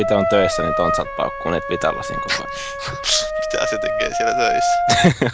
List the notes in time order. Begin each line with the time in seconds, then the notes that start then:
0.00 E5
0.51 D#5
1.03 C#5
3.07 D#5
4.10 F5